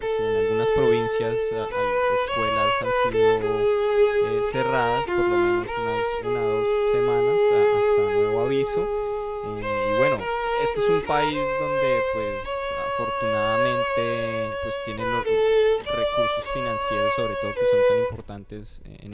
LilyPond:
\new Staff \with { instrumentName = "violin" } { \time 4/4 \tempo 4 = 106 a'2. b'4 | cis''4 b'8 a'8 gis'2 | ais'4 f'4 ais'4 gis'4~ | gis'1~ |
gis'4 c''4 ais'4 gis'8 ais'8 | c''2 cis''2~ | cis''2~ cis''8 b'8 a'4 | d''4 cis''2 b'4 | }